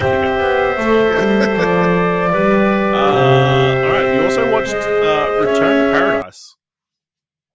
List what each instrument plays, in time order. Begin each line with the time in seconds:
0.00 double bass C4, horn G4, clarinet C5, flute E5
0.39 double bass B3
0.77 double bass A3, horn A4
1.19 double bass G3
1.56 double bass F3, flute D5
2.32 double bass G3, horn G4, clarinet B4
3.11 double bass C3, clarinet C5, flute E5
3.91 double bass C4
4.66 double bass G#3, horn G#4, flute D#5
5.44 double bass C#4, clarinet C#5, flute E5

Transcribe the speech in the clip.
a kick out. of That's for sure. yeah. Uh, all right. You also watched uh, Return to Paradise.